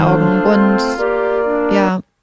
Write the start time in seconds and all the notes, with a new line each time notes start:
0.00 A3 D4 F4 C5
0.52 C4
0.96 A#3 G4 D5
1.45 D4